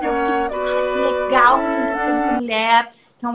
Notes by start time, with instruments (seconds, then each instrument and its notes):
0.00 bassoon A#3, clarinet C#4, oboe C#5, flute F#5
0.48 bassoon B3, clarinet F#4, oboe B4, flute D5
1.44 bassoon C#4, clarinet E4, oboe A4, flute E5
1.92 clarinet D4, bassoon D4, flute F#5
2.18 clarinet C#4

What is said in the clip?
E eu fiquei, cara, que legal que eu tô entrevistando essa mulher, que é uma